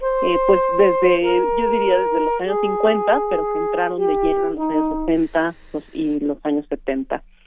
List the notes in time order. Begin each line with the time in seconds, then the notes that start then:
0.00 C5
1.21 A#4
2.43 G#4
3.94 G4
4.53 D#4